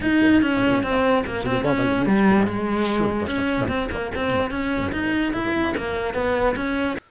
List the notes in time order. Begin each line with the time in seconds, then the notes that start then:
0.01 D#4
0.41 C#4
0.83 C4
1.26 A#3
1.45 C4
1.64 C#4
2.06 G3
2.46 G#3
3.26 C#4
3.68 C4
3.91 A#3
4.15 C4
4.50 C#4
4.92 D#4
5.33 E4
5.77 A#3
6.14 B3
6.55 C#4